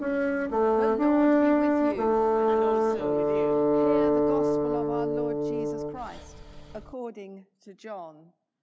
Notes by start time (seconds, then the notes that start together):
0.00 C#4
0.51 A3
0.97 D4
1.97 A3
2.98 D3